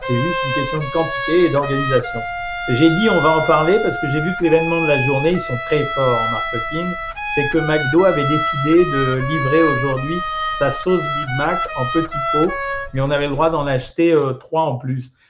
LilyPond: \new Staff \with { instrumentName = "oboe" } { \time 4/4 \tempo 4 = 149 c''2 cis''2 | dis''4 f''2.~ | f''2. gis''4~ | gis''4~ gis''16 e''2~ e''8.~ |
e''4.~ e''16 gis''4 fis''4 e''16~ | e''4.~ e''16 dis''4 cis''4~ cis''16~ | cis''8. dis''2~ dis''16 e''4 | fis''8 e''8 dis''4 e''4 cis''4 | }